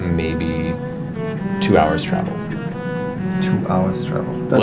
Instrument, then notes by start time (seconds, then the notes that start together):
cello
0.01 B3
1.13 A3
1.39 G3
1.83 D4
2.02 F#3
2.28 G#3
2.53 A#3
2.72 B3
3.18 F#3
3.63 B2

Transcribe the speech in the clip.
maybe two hours travel. Two hours travel. That's, Well,